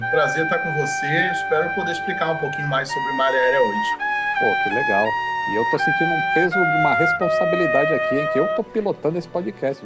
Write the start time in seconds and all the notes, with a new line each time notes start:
0.00 G5
2.88 A#5
3.99 G#5
4.35 G5
4.70 G#5
5.05 A#5
5.78 G5
6.51 F5
7.20 D#5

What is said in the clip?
Prazer estar com você. Espero poder explicar um pouquinho mais sobre malha aérea hoje. Pô, que legal. E eu tô sentindo um peso de uma responsabilidade aqui, em que eu tô pilotando esse podcast.